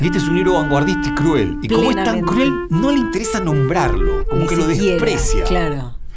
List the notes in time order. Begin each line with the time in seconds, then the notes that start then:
0.00 D4
1.67 E4
2.18 F4
2.68 E4
3.21 A4
3.47 G4
3.71 F4
3.97 G4
4.25 A4
4.77 A#4
5.25 A4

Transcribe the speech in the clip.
Y este es un libro vanguardista y cruel. Y como es tan Plenamente. cruel, no le interesa nombrarlo, como Ni que lo desprecia. Claro.